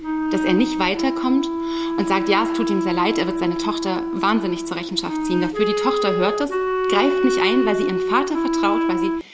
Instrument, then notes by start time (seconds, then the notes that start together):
clarinet
0.00 D#4
0.91 E4
5.05 D#4
5.52 G#4
6.49 F#4
8.31 E4